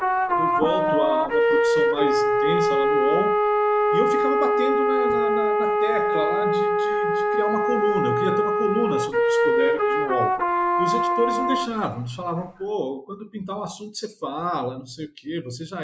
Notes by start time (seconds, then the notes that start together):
0.00 F#4
0.29 F4
0.63 D#4
1.29 A#4
1.97 G#4
9.12 A#4
9.78 G#4
10.08 F#4
10.39 F4